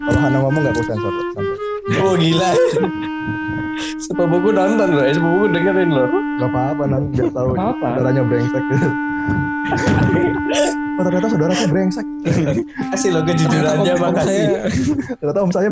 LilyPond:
\new Staff \with { instrumentName = "clarinet" } { \time 4/4 \tempo 4 = 132 d'4 dis'4 f'4 g'8 gis'8 | g'4 f'4 dis'2~ | dis'4 d'2.~ | d'1~ |
d'8 dis'4 d'2~ d'8~ | d'1~ | d'1 | c'1 | }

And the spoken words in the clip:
Kalau Hana ngomong nggak aku sensor kok. Santai. Oh gila. Sepupuku nonton loh, eh, sepupuku dengerin loh. Gak apa-apa nang. Biar tahu saudaranya brengsek. oh ternyata saudaraku brengsek. Kasih loh kejujurannya, Om- om makasih. saya- Ternyata om saya